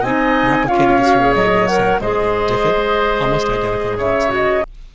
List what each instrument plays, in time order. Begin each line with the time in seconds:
0.00 bassoon C4, clarinet D#4, oboe D#5, flute G#5
0.66 bassoon C#4, clarinet F4, oboe C#5, flute F5
1.01 clarinet F#4
1.19 clarinet G#4
1.34 bassoon F#3, flute D#5
1.66 clarinet A#4, flute F#5
1.99 bassoon G#3, clarinet G#4, oboe C5, flute D#5
3.97 bassoon C#3, oboe C#5, flute E5
4.28 clarinet F#4
4.34 flute D#5